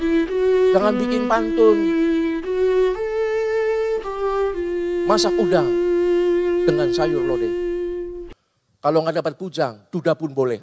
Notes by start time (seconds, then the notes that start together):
0.00 E4
0.28 F#4
0.79 B3
1.36 E4
2.43 F#4
2.95 A4
4.03 G4
4.53 F4